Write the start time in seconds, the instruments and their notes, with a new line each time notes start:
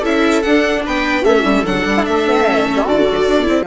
0.00 bassoon C#4, viola E4 A4, violin E5
0.42 viola D4, bassoon D4, violin F#5
0.85 bassoon B3, viola B4, violin G5
1.23 bassoon A3, viola C#4 A4, violin E5
1.43 bassoon G3
1.65 bassoon F#3, viola D4, violin F#5
1.85 bassoon G3
2.05 bassoon A3, violin E5
2.44 viola C#4
2.84 bassoon D3, viola F#4, violin D5
3.27 bassoon D4
3.42 bassoon C4, viola E4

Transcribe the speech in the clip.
più vicino. Ouh, parfait. Donc, si je suis